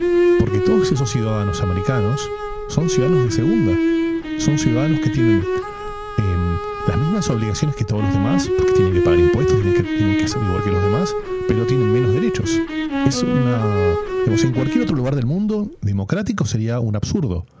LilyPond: \new Staff \with { instrumentName = "viola" } { \time 4/4 \tempo 4 = 128 f'4 fis'4 gis'2~ | gis'2 fis'4 e'4~ | e'4 dis'2 e'8 fis'8 | gis'1~ |
gis'4 cis'4 fis'4 f'4 | fis'8 f'8 dis'4 gis'2 | fis'2~ fis'8 e'8 dis'8 cis'8 | b4 gis'4 fis'8 e'8 dis'4 | }